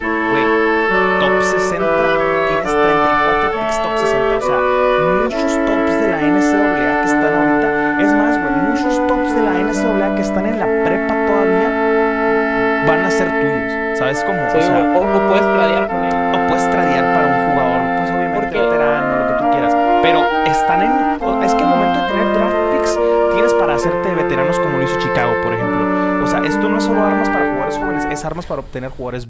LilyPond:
<<
  \new Staff \with { instrumentName = "flute" } { \time 4/4 \tempo 4 = 68 cis''4 d''4 e''4 fis''4 | e''4 d''4 e''4 fis''4~ | fis''2. e''4~ | e''1 |
f''4 e''4 f''2~ | f''4 d''8 dis''8 f''4 g''4 | f''4 dis''4 d''4 c''4~ | c''4 d''4 ais'4 a'4 | }
  \new Staff \with { instrumentName = "oboe" } { \time 4/4 a'2 b'8 cis''8 d''4 | cis''4 b'4 a'2~ | a'2 b'2 | a'1~ |
a'4 ais'4 a'2~ | a'4 f'4 ais'2 | c''2 ais'4 a'4~ | a'2~ a'8 g'4 fis'8 | }
  \new Staff \with { instrumentName = "clarinet" } { \time 4/4 e'4 fis'4 g'4 a'4~ | a'8 g'8 fis'4 e'4 d'4~ | d'1 | cis'1 |
d'4 g'4 c'2~ | c'4 ais4. f'8 dis'8 d'8 | c'4 f'2.~ | f'4 d'2. | }
  \new Staff \with { instrumentName = "bassoon" } { \time 4/4 a4 fis4 e4 d4 | a4 b4 cis'4 d'4 | d4 d'8 cis'8 b8 a8 g4 | a1 |
d'4 g4 f2~ | f4 ais8 c'8 d'4 dis'4 | a8 f8 g8 a8 ais4 f4~ | f4 fis4 g4 d4 | }
>>